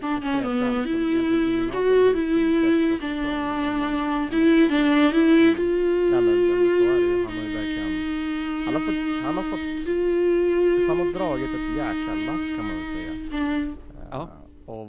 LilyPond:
\new Staff \with { instrumentName = "viola" } { \time 4/4 \tempo 4 = 140 d'8 cis'8 b4 e'2 | fis'4 e'2 d'4~ | d'2 e'4 d'4 | e'4 f'2.~ |
f'4 dis'2.~ | dis'2. f'4~ | f'2 dis'2~ | dis'2. d'4 | }